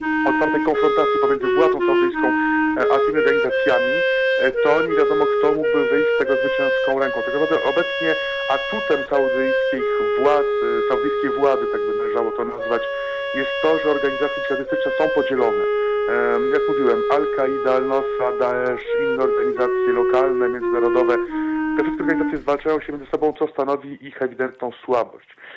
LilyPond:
\new Staff \with { instrumentName = "clarinet" } { \time 4/4 \tempo 4 = 86 dis'4 gis'4 fis'8 f'8 dis'4 | gis'8 ais'8 c''4. ais'8 gis'4 | ais'4 c''4 cis''2~ | cis''4 c''4 gis'2~ |
gis'2 cis''2~ | cis''4 c''4 gis'2~ | gis'2. ais'8 gis'8 | fis'4. f'4 dis'4 d'8 | }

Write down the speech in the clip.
otwartej konfrontacji pomiędzy władzą saudyjską e, a tymi organizacjami, e, to nie wiadomo, kto mógłby wyjść z tego zwycięską ręką. Tak naprawdę obecnie atutem saudyjskich władz, e, saudyjskiej władzy, tak by należało to nazwać, jest to, że organizacje dżihadystyczne są podzielone. Jak mówiłem, Al-Qaida, Al-Nosra, Daesh, inne organizacje lokalne, międzynarodowe, te wszystkie organizacje zwalczają się między sobą, co stanowi ich ewidentną słabość.